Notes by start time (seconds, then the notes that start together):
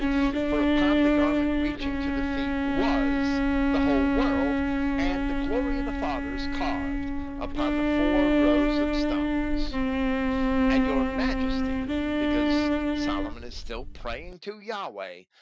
0.00 C#4
0.33 D4
1.79 C#4
7.55 D4
9.71 C4
11.87 D4